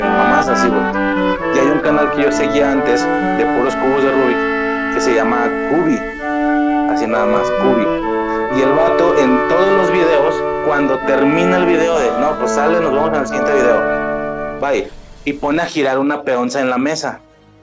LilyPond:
<<
  \new Staff \with { instrumentName = "flute" } { \time 4/4 \tempo 4 = 131 g'4. a'8 b'4 cis''4 | d''8. e''4~ e''16 fis''2 | e''1~ | e''4. fis''2 d''8~ |
d''4. cis''4 d''4.~ | d''1 | e''2 d''4 cis''4~ | cis''4 d''2. | }
  \new Staff \with { instrumentName = "oboe" } { \time 4/4 d'4 e'8 fis'8 g'8 b'8 a'8 g'8 | fis'8. g'16 a'2.~ | a'1~ | a'2.~ a'8 b'8~ |
b'4. a'2~ a'8~ | a'1~ | a'2 e'2~ | e'4 fis'2. | }
  \new Staff \with { instrumentName = "clarinet" } { \time 4/4 b4 c'4 d'4 e'4 | a8 d'4 cis'8 d'2 | cis'1~ | cis'4. d'2 fis'8~ |
fis'8 e'2 fis'4.~ | fis'1 | cis'2 b4 a4~ | a1 | }
  \new Staff \with { instrumentName = "bassoon" } { \time 4/4 g,4 g4. fis8 e4 | d4 a,4 d8 e8 fis8 d8 | a1~ | a4. d'2 b8~ |
b8 g8 e8 a4 d4.~ | d1 | a2 gis4 a4 | a,4 d2. | }
>>